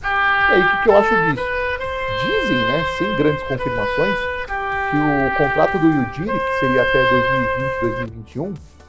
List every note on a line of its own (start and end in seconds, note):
0.02 0.88 G4
0.88 1.33 A4
1.36 1.79 B4
1.79 3.58 C5
3.58 4.47 B4
4.48 6.27 G4
6.27 8.06 C5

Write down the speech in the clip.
E aí, o que, que eu acho disso? Dizem, né, sem grandes confirmações, que o contrato do Ujiri, que seria até 2020, 2021,